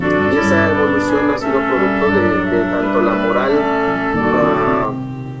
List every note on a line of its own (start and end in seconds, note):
0.00 0.34 D4
0.00 0.33 F#4
0.00 1.04 A4
0.00 1.41 D5
0.33 0.69 C#4
0.33 0.68 E4
0.68 1.41 B3
0.68 1.37 D4
1.07 1.39 G#4
1.39 1.75 A3
1.39 2.06 C#4
1.39 2.79 A4
1.39 2.09 E5
1.76 2.09 G3
2.06 2.79 F#3
2.06 3.45 D4
2.06 2.44 D5
2.44 4.15 E5
2.79 3.48 G3
2.79 3.48 B4
3.48 4.18 A3
3.48 4.18 C#4
3.48 4.85 A4
4.15 4.85 D3
4.15 4.85 F#4
4.15 4.85 D5